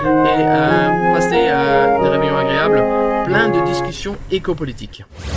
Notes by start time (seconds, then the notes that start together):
0.00 D#3 D#4 C5 F#5
0.33 A#4
0.66 F3 G#4 G#5
0.98 C4
1.31 A#3 C#4 A#4 F#5
1.64 G#3 F5
1.98 F#3 D#5
2.61 G#3 C4 G#4
3.26 C#3 F4 C#5